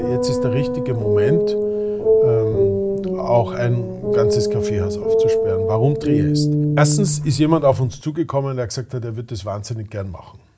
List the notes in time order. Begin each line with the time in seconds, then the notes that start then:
0.00 B3
1.00 G#3
2.02 A3
2.52 G3
3.02 F#3
4.02 G#3
5.02 A3
6.01 D3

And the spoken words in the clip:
jetzt ist der richtige Moment, ähm, auch ein ganzes Kaffeehaus aufzusperren. Warum Triest? Erstens ist jemand auf uns zugekommen, der gesagt hat, er würde das wahnsinnig gern machen.